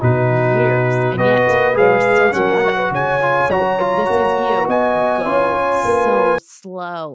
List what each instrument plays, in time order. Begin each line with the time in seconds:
0.00 tuba B2, trombone D#4, horn F#4, trumpet B4
1.17 tuba B3, trombone F#4, horn B4, trumpet D#5
1.47 tuba A#3
1.74 tuba G#3, trombone G#4, trumpet F5
2.31 tuba F#3, trombone C#4, horn A#4, trumpet F#5
2.64 trombone F#4
2.76 horn B4
2.91 tuba C#3, horn C#5, trumpet G#5
3.21 trombone F4
3.49 tuba F#3, trombone F#4, trumpet A#5
3.79 trombone F4
4.05 tuba A#3, trombone F#4
4.66 tuba B3, horn D#5, trumpet G#5
5.24 tuba C#4, trombone F4, horn C#5
5.83 tuba A#3, horn B4